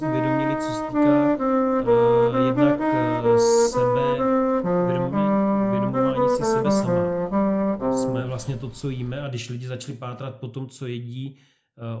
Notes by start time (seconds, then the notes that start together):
0.00 D#4
0.92 D4
1.38 C4
1.84 A#3
2.31 C4
2.55 D4
2.78 D#4
3.23 A#3
3.71 B3
4.16 C4
4.62 F3
5.11 G3
5.92 C4
6.14 B3
6.40 A3
6.63 G3
6.84 F3
7.30 G3
7.78 C3